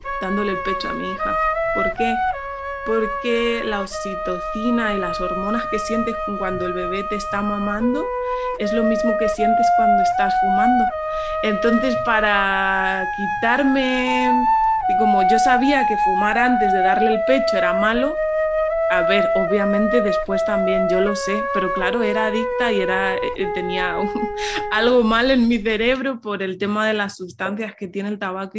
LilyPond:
\new Staff \with { instrumentName = "flute" } { \time 4/4 \tempo 4 = 77 cis''4. dis''8 e''8 fis''8 cis''4~ | cis''4 dis''2.~ | dis''2 b'4 dis''4 | f''4 fis''4 dis''2 |
gis''2 a''4 fis''4 | gis''4 fis''4 e''4 dis''4 | e''4 dis''4 e''4 cis''4 | b'2 gis'2 | }